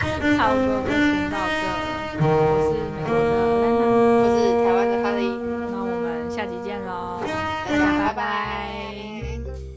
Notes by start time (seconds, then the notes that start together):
0.01 D#4
0.21 D4
0.42 C4
0.88 D4
1.31 D#4
2.19 D#3
3.06 A#3
7.24 D#4
7.68 D4